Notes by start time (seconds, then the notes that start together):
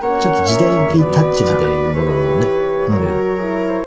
0.00 A#3 C#4 C#5 F#5
0.46 E5
0.96 B3 F#4 B4 D5
1.93 E3 G4 C#5
2.89 F#3 F#4 A#4
3.39 E4